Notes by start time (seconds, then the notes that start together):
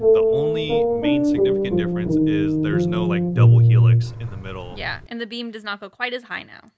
0.00 A3
0.69 A#3
1.02 D4
1.36 G3
1.71 F3
2.05 D#3
2.71 F3
3.35 A#2